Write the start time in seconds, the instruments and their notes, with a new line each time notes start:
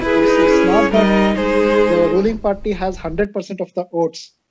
0.00 cello E4, viola E4, violin G#4 B4
0.26 cello D#4
0.48 cello C#4
0.69 violin C#5
0.90 cello G3, viola D#4, violin A#4 D#5
1.35 cello G#3, violin G#4 C5